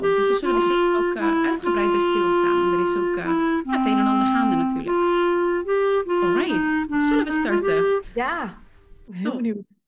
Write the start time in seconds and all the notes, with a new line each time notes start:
0.00 G4
0.42 F4
1.17 E4
1.63 F4
3.22 E4
3.64 C4
4.84 F4
5.64 G4
6.05 F4
6.45 D#4
6.88 D4
7.25 D#4
7.47 F4
7.61 G4